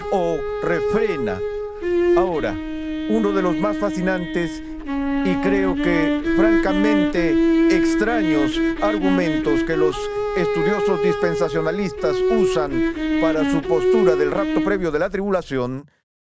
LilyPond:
\new Staff \with { instrumentName = "viola" } { \time 4/4 \tempo 4 = 130 gis'1 | f'4 dis'2.~ | dis'2~ dis'8 cis'4.~ | cis'8 d'4 e'4 d'4 e'8~ |
e'4. dis'4 e'8 dis'8 cis'8 | dis'8 e'8 fis'8 gis'2~ gis'8~ | gis'2 fis'4. e'8 | dis'4 cis'8 fis'4. dis'4 | }